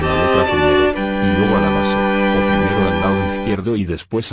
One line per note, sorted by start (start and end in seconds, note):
0.00 0.47 C4
0.00 0.46 G4
0.00 0.47 D#5
0.00 0.93 A5
0.47 0.95 D4
0.47 0.91 F#4
0.47 0.92 D5
0.91 3.55 G3
0.91 3.54 D4
0.91 3.55 B4
0.91 3.55 G5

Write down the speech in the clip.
una letra primero, y luego a la base, o primero al lado izquierdo y después